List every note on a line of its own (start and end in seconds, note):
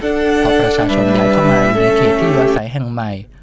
0.00 1.74 D4
0.00 0.88 D4
0.00 0.87 A4
0.00 0.88 F#5
0.88 1.74 G3
0.88 1.73 B4
0.88 2.58 E5
1.73 2.58 A3
1.73 2.58 C#4
1.73 2.17 A4
2.19 2.58 G4